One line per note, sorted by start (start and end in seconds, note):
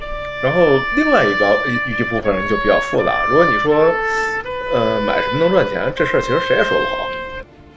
0.00 2.22 D5
2.23 2.97 C#5
2.98 3.69 D5
3.69 4.43 A4
4.44 5.92 B4
5.96 7.43 C5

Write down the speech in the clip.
然后另外一包一一部分人就比较复杂。如果你说，呃，买什么能赚钱，这事儿其实谁也说不好。